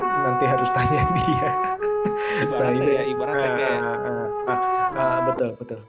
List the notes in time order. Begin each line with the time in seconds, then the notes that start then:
0.00 F#4
1.79 G#4
4.46 F#4
4.92 E4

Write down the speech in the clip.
Nanti harus tanya dia. ibaratnya itu ya ibaratnya kayak Ah, ah, ah, ah, betul betul.